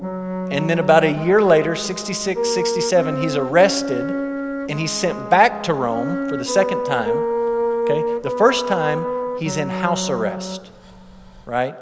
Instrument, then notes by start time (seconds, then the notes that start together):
bassoon
0.00 F#3
1.14 G#3
2.34 A#3
2.94 C4
3.54 C#4
4.69 G#3
5.89 C#4
6.45 B3
7.03 A#3
8.22 B3
9.44 F#3